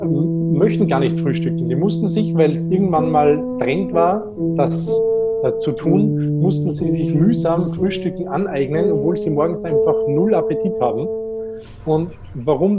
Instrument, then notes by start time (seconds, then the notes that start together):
tuba
0.00 E3
2.96 B3
3.91 G#3
4.36 E3
4.86 A3
5.81 D3
6.80 E3
7.77 F#3
8.73 G#3
9.68 A3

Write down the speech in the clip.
ähm, möchten gar nicht frühstücken. Die mussten sich, weil es irgendwann mal Trend war, das äh, zu tun, mussten sie sich mühsam Frühstücken aneignen, obwohl sie morgens einfach null Appetit haben. Und warum